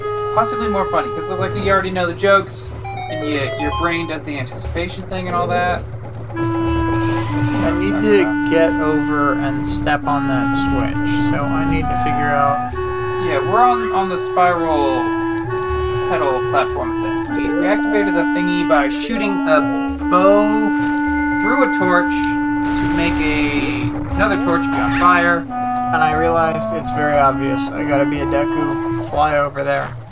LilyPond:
\new Staff \with { instrumentName = "clarinet" } { \time 4/4 \tempo 4 = 66 gis'2 fis'2~ | fis'2. e'4 | d'2. cis'4 | d'8 cis'8 b4 fis'2 |
e'4 fis'4. e'8 d'4~ | d'4 cis'4 d'2~ | d'2~ d'8 cis'4. | b4 a8 b8 cis'8 d'8 e'4 | }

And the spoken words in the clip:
possibly more funny because like you already know the jokes, and you, your brain does the anticipation thing and all that. I need to get over and step on that switch, so I need to figure out. Yeah, we're on on the spiral pedal platform thing. We, we activated the thingy by shooting a bow through a torch to make a another torch be on fire. And I realized it's very obvious. I gotta be a Deku, fly over there,